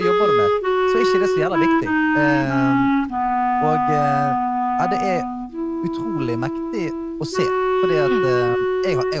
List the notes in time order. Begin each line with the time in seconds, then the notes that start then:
0.00 G#4
0.61 F#4
1.51 E4
1.83 D#4
2.46 C#4
3.09 B3
5.49 E4
7.32 F#4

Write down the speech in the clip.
jobber du med?' så er ikke det så jævla viktig. Eh, og eh, ja, det er utrolig mektig å se. Fordi at Mm. eh, jeg, har, jeg